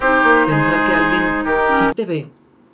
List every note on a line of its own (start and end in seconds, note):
0.00 0.23 C4
0.00 1.69 D#4
0.00 0.47 G4
0.00 1.44 C5
0.23 0.47 A#3
0.49 1.45 G#3
0.49 1.44 G#4
1.44 1.92 D#3
1.44 1.92 G4
1.44 1.92 A#4
1.69 1.92 C#4